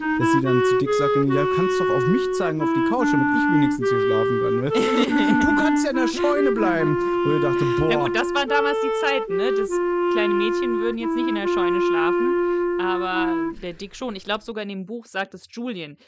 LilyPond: \new Staff \with { instrumentName = "clarinet" } { \time 4/4 \tempo 4 = 142 dis'8 e'8 fis'4 gis'4 fis'4~ | fis'2 e'4 d'4~ | d'4 g'2 a'4 | d'2 e'8 f'8 g'8 e'8 |
f'1 | a'2 g'4 f'4~ | f'2 e'4 f'4~ | f'2. e'4 | }